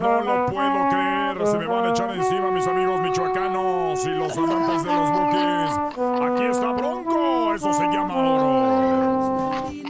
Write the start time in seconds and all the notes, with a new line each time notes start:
0.00 A#3
0.24 B3
0.53 C#4
1.35 G#3
1.64 A#3
2.14 F#4
4.31 E4
4.84 D4
5.94 B3
7.02 E4
7.58 D4
8.09 C4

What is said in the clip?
no lo puedo creer. Se me van a echar encima mis amigos michoacanos y los amantes de los Bookies. Aquí está Bronco. Eso se llama oro.